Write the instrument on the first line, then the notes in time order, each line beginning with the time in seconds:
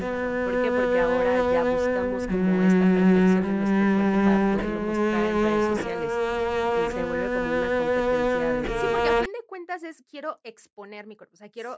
cello
0.00 B3
2.28 F#3
3.42 G3
4.61 G#3
5.81 A#3
6.91 B3
8.67 A#3